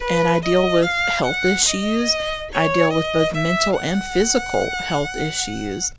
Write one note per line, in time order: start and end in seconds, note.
0.00 0.42 B4
0.42 0.82 D#5
0.82 1.22 F5
1.22 1.64 F#5
1.66 2.49 D#5
2.52 2.90 C#5
2.90 3.31 D#5
3.34 3.72 E5
3.72 5.91 F#5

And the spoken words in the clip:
And I deal with health issues. I deal with both mental and physical health issues.